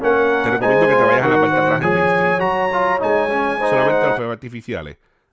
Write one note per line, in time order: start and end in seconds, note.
0.00 0.61 A#3
0.00 0.60 C#4
0.00 0.61 A#4
0.00 0.61 F#5
0.60 1.21 G#3
0.60 0.90 D#4
0.60 1.21 C5
0.60 1.21 G#5
0.91 1.21 F4
1.21 1.81 D#3
1.21 1.81 F#4
1.21 1.49 A#4
1.21 1.81 F#5
1.49 1.79 C5
1.81 2.41 F3
1.81 2.38 G#4
1.81 3.58 C#5
1.81 2.40 G#5
2.38 3.01 F#3
2.38 2.68 F#4
2.38 3.00 A#5
2.72 2.99 F4
2.99 4.19 G#3
2.99 3.29 D#4
2.99 3.90 G#5
3.29 3.59 C#4
3.58 4.19 D#4
3.58 4.18 C5
3.90 4.19 F#5